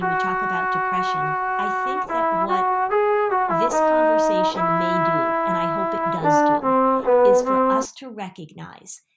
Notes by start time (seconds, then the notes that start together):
0.01 F#4
2.08 E4
2.48 F#4
2.90 G#4
3.30 F#4
3.49 E4
3.71 D#4
4.55 E4
6.23 D4
6.61 C4
7.05 B3
7.44 C4